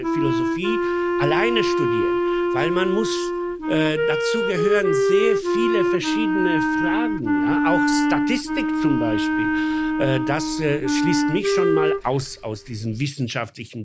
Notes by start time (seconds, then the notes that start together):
0.00 E4
0.60 F4
3.59 D#4
3.93 A#4
4.53 G#4
4.82 G4
5.42 F4
6.00 D#4
7.22 D4
8.44 D#4
10.80 D4
11.40 G4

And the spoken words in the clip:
Philosophie alleine studieren, weil man muss äh, dazu gehören sehr viele verschiedene Fragen, ja, auch Statistik zum Beispiel. Äh, das äh, schließt mich schon mal aus aus diesem wissenschaftlichen